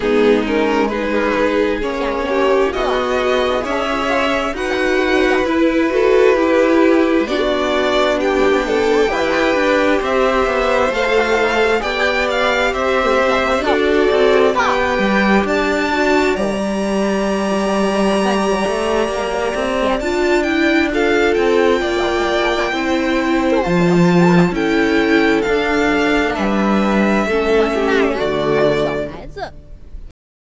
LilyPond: <<
  \new Staff \with { instrumentName = "violin" } { \time 4/4 \tempo 4 = 66 gis'8 ais'8 b'4 cis''4 dis''4 | e''4 fis''4 b'2 | d''4 g''2 e''4 | f''4 g''8 f''8 e''4 d''4 |
g''4 a''4 ais''2~ | ais''2 a''8 g''8 f''8 g''8~ | g''2 a''4 g''4 | f''4 e''2 d''4 | }
  \new Staff \with { instrumentName = "violin" } { \time 4/4 dis'4 gis'4. g'8 fis'4 | cis''4 b'4. a'8 g'4 | fis'4 g'8 a'8 b'4 c''4~ | c''4 d''4 c''4 a'4 |
b'4 d''2.~ | d''2. a'4 | d''4 c''2 a'4~ | a'4 b'4 a'8 g'8 fis'4 | }
  \new Staff \with { instrumentName = "viola" } { \time 4/4 b8 cis'8 dis'4 cis'4 gis'4~ | gis'4 fis'4 e'8 fis'8 e'4 | d'2 g'2 | a'4 g'2 fis'4 |
g'4. fis'8 g'2~ | g'2 f'8 e'8 f'4~ | f'4 e'4 f'4 e'4 | d'2 cis'4 a4 | }
  \new Staff \with { instrumentName = "cello" } { \time 4/4 gis2 ais4 b4 | cis'4 dis'4 e'2 | b2 e'8 d'8 c'8 b8 | a4 b4 c'4 d'8 c'8 |
b8 g8 d'4 g2~ | g8 a8 ais8 c'8 d'4. c'8 | ais4 c'4 f4 cis'4 | d'4 g4 a4 d4 | }
>>